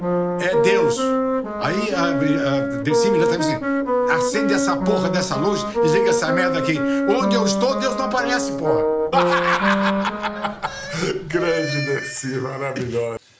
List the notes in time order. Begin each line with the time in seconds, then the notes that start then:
0.00 F3
0.51 A#3
0.95 C4
1.43 G#3
1.89 C#4
2.88 A#3
3.37 D#4
3.60 C#4
3.84 B3
4.31 C#4
4.80 F#3
5.29 G#3
5.73 A#3
6.25 C4
6.73 C#4
7.19 G3
7.68 G#3
8.16 C#3
8.61 D#3
9.11 F3
9.59 G3
10.07 G#3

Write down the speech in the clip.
é Deus. Aí a, a Dercy imediatamente assim, acende essa porra dessa luz, desliga essa merda aqui. Onde eu estou, Deus não aparece, porra. Grande Dercy, maravilhosa.